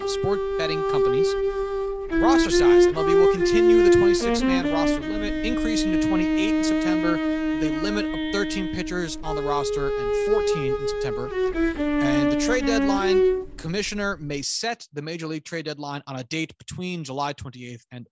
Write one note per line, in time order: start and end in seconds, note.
0.00 2.09 G4
2.10 2.50 E4
2.50 2.92 F4
2.95 3.37 G4
3.37 4.21 F4
4.21 4.40 A#3
4.40 4.61 C4
4.62 5.00 D4
5.00 9.20 D#4
9.24 11.30 G#4
11.30 11.51 F#4
11.53 11.74 E4
11.76 12.60 D4
12.60 13.00 C#4
13.00 13.42 F#4